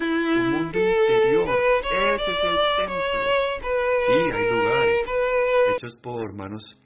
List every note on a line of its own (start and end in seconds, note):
0.00 0.72 E4
0.73 1.45 A4
1.45 1.81 B4
1.82 2.18 C#5
2.18 2.87 D5
2.87 3.59 C#5
3.62 4.31 B4
4.31 5.04 A#4
5.06 5.78 B4